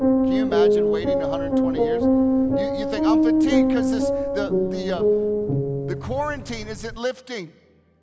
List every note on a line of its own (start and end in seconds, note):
0.00 0.49 C4
0.49 0.99 G#3
1.03 1.50 C#4
1.50 1.75 C4
1.76 2.00 A#3
2.00 2.50 C4
2.50 2.96 C#4
2.96 3.46 D#4
3.49 3.98 C4
3.98 4.48 C#4
4.49 4.97 F#3
4.97 5.47 G#3
5.48 5.98 C#3